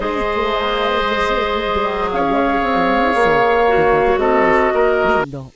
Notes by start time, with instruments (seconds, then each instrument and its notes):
0.00 bassoon G#3, clarinet G#4, oboe C5, flute D#5
2.11 bassoon C#4, oboe C#5, flute F5
2.62 bassoon C4
3.14 bassoon A#3
3.67 clarinet F#4
4.18 bassoon C4, oboe A4, flute D#5
4.73 bassoon A#3, oboe A#4